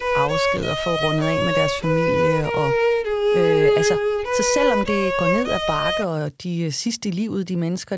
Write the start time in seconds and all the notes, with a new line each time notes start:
0.00 B4
0.28 C#5
0.62 D#5
1.20 C#5
1.82 B4
2.43 A#4
3.03 G#4
4.24 B4
4.85 C#5
5.45 D#5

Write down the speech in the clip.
afsked og får rundet af med deres familie. Og, øh, altså, så selvom det går ned ad bakke, og de øh, sidste i livet, de mennesker,